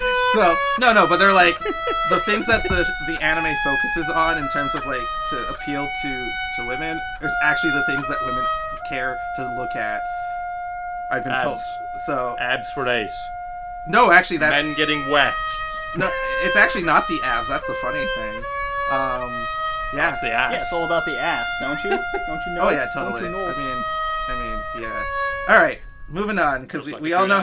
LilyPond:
\new Staff \with { instrumentName = "oboe" } { \time 4/4 \tempo 4 = 75 b'8 cis''8 dis''4 e''4 fis''4 | gis''4 fis''8 e''8 dis''4 fis''4~ | fis''4 f''4 dis''4 f''4~ | f''1~ |
f''2 dis''2 | c''4 dis''4 c''4 cis''4 | dis''4 f''2.~ | f''4 dis''2 cis''4 | }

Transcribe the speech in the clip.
So no, no, but they're like the things that the the anime focuses on in terms of like to appeal to to women is actually the things that women care to look at. I've been Abs. told. So Abs for days. No, actually, that's Men getting wet. No, it's actually not the abs. That's the funny thing. Um, yeah. That's the ass. Yeah, it's all about the ass, don't you? Don't you know? oh yeah, totally. you know? I mean, I mean, yeah. All right, moving on because we, like we all know ass.